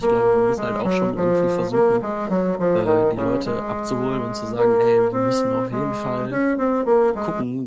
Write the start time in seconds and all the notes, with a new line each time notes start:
0.01 A#3
0.56 G#3
0.83 F#3
1.16 F3
1.71 A#3
2.02 G#3
2.29 F#3
2.59 F3
2.84 D#3
3.16 C#3
3.44 G#3
4.56 A#3
5.11 C4
5.71 G#3
6.30 C#4
6.57 C4
6.85 A#3
7.15 G#3